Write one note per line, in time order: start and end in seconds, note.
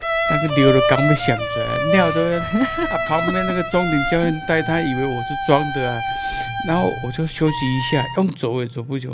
0.02 0.48 E5
0.49 0.94 D5
0.94 1.17 E5
1.18 1.37 F5
1.37 2.30 D5
2.31 3.71 E5
3.71 4.17 F5
4.19 7.44 G5
7.46 8.15 A#5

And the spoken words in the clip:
那个流的刚被响出来，尿都要啊！旁边那个中顶教练带他，以为我是装的啊，然后我就休息一下，用走也走不久。